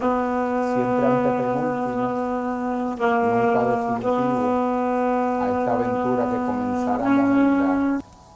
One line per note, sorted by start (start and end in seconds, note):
0.00 2.98 B3
2.98 3.98 A#3
4.01 7.00 B3
7.00 8.00 C#4